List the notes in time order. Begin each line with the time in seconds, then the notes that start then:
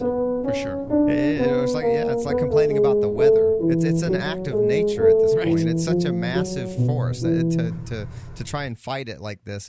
0.00 B3
0.43 C#4
0.90 D4
1.38 B3
1.81 A#3
2.28 B3
2.50 A3
2.69 G#3
3.17 A3
3.59 E3
4.07 F#3
4.51 G#3
4.98 A3
5.43 E3
5.87 F3
6.33 F#3
6.76 B2
7.21 E3